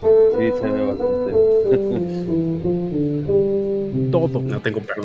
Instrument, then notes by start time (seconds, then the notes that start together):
tuba
0.03 A3
0.32 B3
0.62 C4
0.99 B3
1.32 A3
1.64 G3
1.94 F3
2.27 E3
2.63 F3
2.91 D3
3.27 G3
3.92 C3